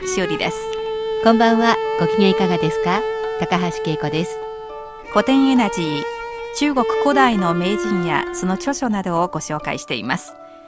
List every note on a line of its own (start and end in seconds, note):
0.00 0.21 F#4
0.21 0.42 G#4
0.42 5.03 A4
5.05 6.72 A#4
6.76 7.10 A4
7.10 7.31 G4
7.33 8.80 F4